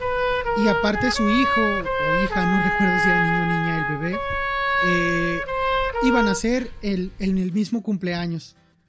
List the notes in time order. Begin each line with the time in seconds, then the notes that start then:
0.00 B4
0.45 A#4
0.93 G#4
1.14 C#5
1.84 C5
2.29 G#4
4.11 C#5
5.46 C5
5.93 A#4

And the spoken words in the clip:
Y aparte su hijo o hija, no recuerdo si era niño o niña el bebé, eh, iban a ser el, en el mismo cumpleaños.